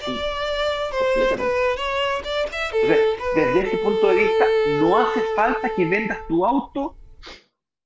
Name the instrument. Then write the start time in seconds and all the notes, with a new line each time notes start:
violin
0.00 D5
0.91 C5
1.37 B4
1.76 C#5
2.24 D5
2.52 E5
2.71 A4
3.19 B4
3.64 A4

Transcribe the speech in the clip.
Sí, completamente. Entonces, desde ese punto de vista, no hace falta que vendas tu auto,